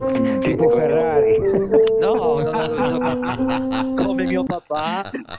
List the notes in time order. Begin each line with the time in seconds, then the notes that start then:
0.01 C4
0.58 A#3
1.11 A3
1.40 G3
1.69 A3
2.21 A#3
2.76 B3
3.37 C4